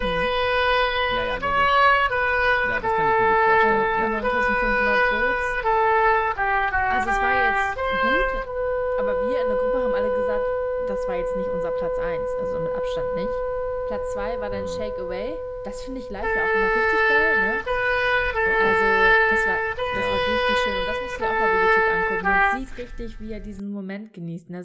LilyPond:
\new Staff \with { instrumentName = "oboe" } { \time 4/4 \tempo 4 = 85 b'2 cis''4 b'4 | a'2 b'2 | a'4 g'8 fis'8 g'4 c''4 | b'1~ |
b'1~ | b'2. a'4~ | a'4 b'4 a'2 | b'2 a'4. g'8 | }